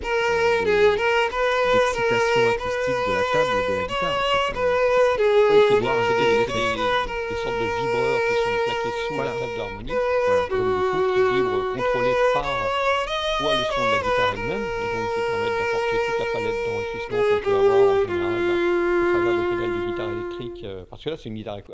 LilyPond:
\new Staff \with { instrumentName = "violin" } { \time 4/4 \tempo 4 = 93 ais'4 gis'8 ais'8 b'4 ais'4 | b'2 cis''4 b'4 | gis'4 ais'4 cis''8 b'8 ais'4~ | ais'2.~ ais'16 b'8.~ |
b'16 fis'2 b'4 cis''8.~ | cis''16 dis''4 cis''8 b'8 ais'4.~ ais'16~ | ais'2~ ais'8 gis'8 g'4 | f'1 | }